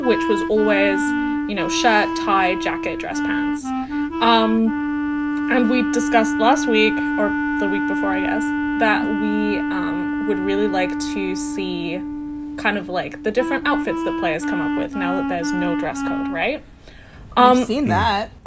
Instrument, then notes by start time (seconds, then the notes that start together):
clarinet
0.00 E4
0.53 D4
1.54 E4
3.09 D4
3.60 C4
3.87 D4
4.09 E4
4.61 D4
13.35 E4
13.61 D4
13.85 E4
14.37 D4
14.88 C#4
15.37 D4
15.89 C#4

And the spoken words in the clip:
which was always you know shirt tie jacket dress pants um and we discussed last week or the week before i guess that we um would really like to see kind of like the different outfits that players come up with now that there's no dress code right um We've seen that.